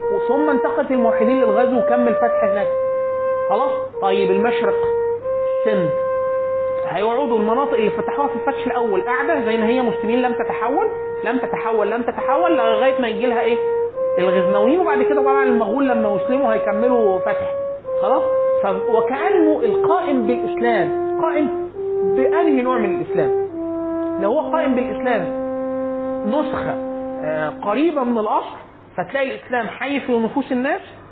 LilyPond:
\new Staff \with { instrumentName = "horn" } { \time 4/4 \tempo 4 = 69 ais'4 c''4 d''4 c''4~ | c''8 ais'4. c''2 | ais'1~ | ais'2 c''4 ais'4 |
c''4 gis'4 cis''2~ | cis''8 c''4 ais'8 gis'8 g'8 f'4~ | f'4 g'4 f'8 g'8 e'4 | c'1 | }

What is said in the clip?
ثم انتقلت الموحدين للغزو وكمل فتح هناك. خلاص؟ طيب المشرق السند هيقعدوا المناطق اللي فتحوها في الفتح الأول قاعدة زي ما هي مسلمين لم تتحول لم تتحول لم تتحول لغاية ما يجي لها إيه؟ الغزنويين وبعد كده طبعا المغول لما يسلموا هيكملوا فتح. خلاص؟ وكانه القائم بالإسلام قائم بأنهي نوع من الإسلام؟ لو هو قائم بالإسلام نسخة قريبة من الأصل فتلاقي الإسلام حي في نفوس الناس